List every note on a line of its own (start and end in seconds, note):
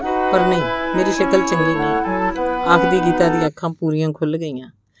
0.00 0.58 D#4
0.00 0.59 F#4
0.00 1.17 B4
0.00 0.58 F#5
0.58 0.87 E4
0.58 2.61 E4
0.58 1.75 G#5
0.91 1.17 D#4
1.17 1.46 C#4
1.17 2.02 C#5
1.49 1.72 B3
1.72 2.01 A3
1.72 2.04 F#5
2.02 2.34 F#3
2.02 2.31 A4
2.02 2.17 G#5
2.17 2.31 A5
2.34 2.93 B3
2.34 3.21 B4
2.34 3.48 F#5
2.63 2.92 C#4
2.92 3.48 B2
2.92 3.48 D#4
3.21 3.48 A4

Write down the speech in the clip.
ਪਰ ਨਹੀਂ, ਮੇਰੀ ਸ਼ਕਲ ਚੰਗੀ ਨਹੀਂ। ਆਖਦੀ ਗੀਤਾ ਦੀ ਅੱਖਾਂ ਪੂਰੀਆਂ ਖੁੱਲ ਗਈਆਂ।